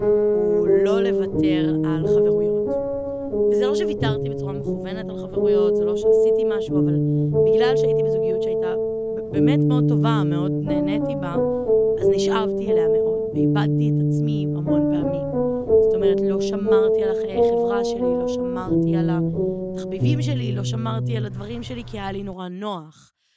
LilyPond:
\new Staff \with { instrumentName = "tuba" } { \time 4/4 \tempo 4 = 90 gis4 g4 dis4 gis4 | cis'4 gis4 cis4 fis4 | gis4 a4 d4 a4~ | a2 d2 |
d'8 cis'8 b8 a8 g4 a4 | d2 d'8 cis'8 b8 a8 | g4 a4 ais4 b4 | e4 fis4 b,2 | }